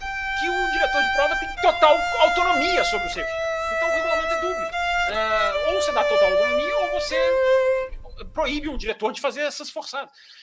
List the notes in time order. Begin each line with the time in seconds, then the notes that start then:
0.00 G5
1.56 F5
3.16 E5
4.72 F5
5.14 E5
5.52 D5
7.10 C5